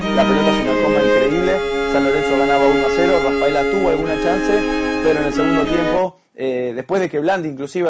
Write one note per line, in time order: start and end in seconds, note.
0.00 0.65 G3
0.00 1.30 D#4
0.00 0.64 A#4
0.00 0.65 D#5
0.64 1.28 G#3
0.64 5.97 G#4
0.64 1.29 C5
1.28 4.02 C#4
1.28 4.04 C#4
1.28 4.04 F5
4.02 5.31 C4
4.02 5.33 D#4
4.02 5.34 G#5
5.33 5.65 C#4
5.33 5.63 C#4
5.33 5.66 E5
5.63 5.99 B3
5.63 5.95 D#4
5.63 5.98 D#5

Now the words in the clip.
La pelota hace una coma increíble. San Lorenzo ganaba 1 a 0. Rafaela tuvo alguna chance, pero en el segundo tiempo, eh, después de que Blandi inclusive